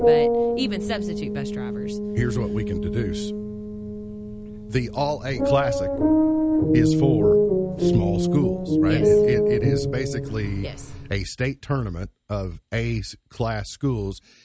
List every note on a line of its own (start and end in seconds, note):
0.00 0.58 A#3
0.58 5.38 G#3
5.38 5.98 C#4
6.00 6.60 D#4
6.61 7.18 D#3
7.18 7.48 G#3
7.48 7.78 F#3
7.80 8.40 F3
8.40 8.67 F#3
8.67 8.97 D#3
8.99 9.59 G#3
9.64 10.24 C#3